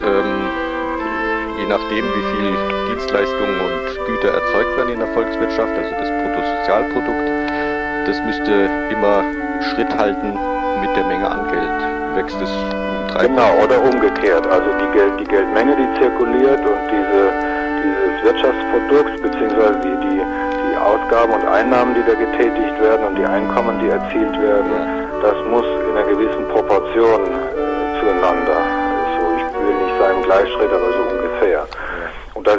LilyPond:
<<
  \new Staff \with { instrumentName = "flute" } { \time 4/4 \tempo 4 = 61 c''2 d''4 e''4 | d''4 e''4 f''4 fis''4~ | fis''4 a''8 fis''4 g''4 fis''8~ | fis''8 e''2 d''4 g''8~ |
g''8 fis''4. g''4. fis''8~ | fis''8 g''2 fis''4 e''8~ | e''4. d''2 e''8 | fis''4 g''4 fis''8. e''16 d''4 | }
  \new Staff \with { instrumentName = "oboe" } { \time 4/4 g'4 a'8 c''4 b'8 c''4 | d''4 a'2.~ | a'2~ a'8 b'4 fis'8~ | fis'8 b'4 a'8 g'8 fis'4 a'8~ |
a'1~ | a'8 b'4 a'2 b'8~ | b'8 a'2.~ a'8 | d''2 cis''4 b'4 | }
  \new Staff \with { instrumentName = "clarinet" } { \time 4/4 e'2 g'2~ | g'8 f'8 e'4 d'2~ | d'1~ | d'4. cis'4 d'4 e'8~ |
e'8 d'2 e'4 d'8~ | d'4. e'4. d'4 | cis'16 b16 cis'4 fis'2 g'8 | a'4 d'8 e'8 fis'2 | }
  \new Staff \with { instrumentName = "bassoon" } { \time 4/4 c'8 b8 a4 g4 c'4 | b4 cis'4 d'4 d4~ | d8 d'4 cis'4 b4 a8~ | a8 g4 a4 b4 cis'8~ |
cis'8 d'2 cis'4 c'8~ | c'8 b4 cis'4 d'4 g8~ | g8 a4 d2~ d8 | d'8 cis'8 b4 ais4 b4 | }
>>